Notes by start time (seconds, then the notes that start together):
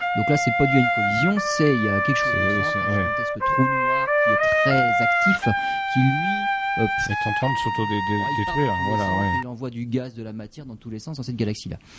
0.00 F5
1.35 D5
3.40 C5
4.07 D5
4.38 D#5
4.70 F5
5.41 G5
7.09 G#5
7.43 A#5